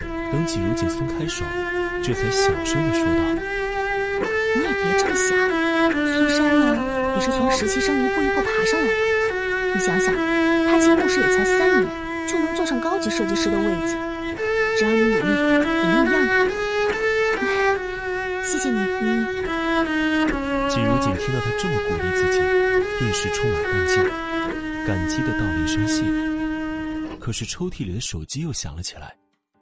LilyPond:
\new Staff \with { instrumentName = "cello" } { \time 4/4 \tempo 4 = 71 e'4. f'4 g'8 e'4 | g'4 a'8 g'8 fis'8 e'8 d'4 | c'4 g'4 a'4 fis'4 | e'4 fis'4 e'2~ |
e'4 a'4 d'8 e'8 fis'8 gis'8 | a'8 g'8 fis'2 e'8 dis'8 | cis'4 gis'4 fis'4 gis'4 | fis'8 e'8 dis'2. | }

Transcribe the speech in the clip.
等季如锦松开手，这才小声的说道：“你也别这么想，苏珊呢，也是从实习生一步一步爬上来的。你想想，她进牧师也才三年。”就能坐上高级设计师的位子，只要你努力，也能一样的。谢谢你，茵茵。季如锦听到他这么鼓励自己，顿时充满干劲，感激的道了一声谢。可是抽屉里的手机又响了起来，